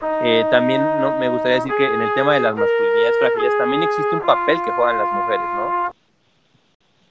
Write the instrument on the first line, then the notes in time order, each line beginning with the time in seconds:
trombone
0.01 D#4
1.68 G#4
2.57 A#4
3.37 G#4
4.22 F4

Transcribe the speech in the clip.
Eh, también me gustaría decir que en el tema de las masculinidades frágiles también existe un papel que juegan las mujeres, ¿no?